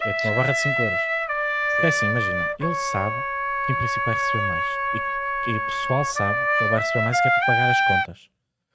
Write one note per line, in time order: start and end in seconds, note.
0.00 1.28 E5
1.28 2.57 D5
2.60 6.15 C#5
6.15 6.77 D5
6.77 7.09 E5
7.11 7.41 F5
7.41 8.05 G5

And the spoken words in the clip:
É tipo uma barra de 5 euros. Porque é assim, imagina, ele sabe que em princípio vai receber mais. E, e o pessoal sabe que ele vai receber mais e que é para pagar as contas.